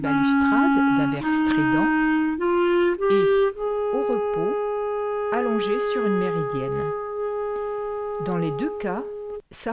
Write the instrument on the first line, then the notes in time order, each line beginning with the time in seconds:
clarinet
0.00 C#4
1.20 D#4
2.37 F4
2.97 G4
3.51 G#4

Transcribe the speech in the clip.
balustrade d'un verre strident, et au repos, allongée sur une méridienne. Dans les deux cas, sa